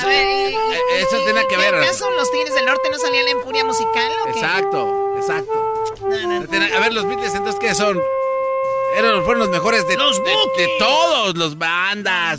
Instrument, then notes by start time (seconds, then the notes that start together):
saxophone
0.01 G4
0.51 A4
0.74 B4
1.00 C5
1.99 B4
2.47 C5
2.95 B4
3.49 A4
4.51 G4
5.45 A4
5.98 G4
6.18 F4
6.45 E4
6.68 A4
6.96 G4
7.93 C5